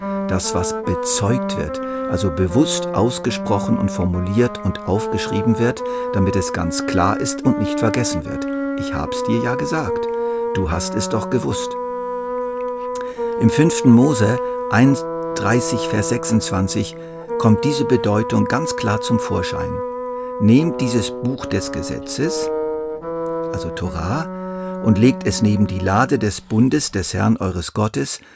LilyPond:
\new Staff \with { instrumentName = "bassoon" } { \time 4/4 \tempo 4 = 73 g8 a8 b8 g8 c'4 f4 | g4 gis4 a4 b4 | cis'4 d'4 cis'4 b4 | ais4 fis4 b2 |
ais4 b4 e2~ | e4 ais4 b2~ | b4 b,4 cis4 dis4 | e4 fis2. | }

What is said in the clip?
das, was bezeugt wird, also bewusst ausgesprochen und formuliert und aufgeschrieben wird, damit es ganz klar ist und nicht vergessen wird. Ich hab's dir ja gesagt. Du hast es doch gewusst. Im 5. Mose 31, Vers 26 kommt diese Bedeutung ganz klar zum Vorschein. Nehmt dieses Buch des Gesetzes, also Torah, und legt es neben die Lade des Bundes des Herrn eures Gottes,